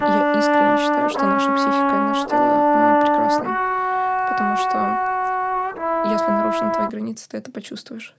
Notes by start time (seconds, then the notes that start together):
0.00 D4
1.16 C#4
2.28 D4
3.44 F#4
5.75 E4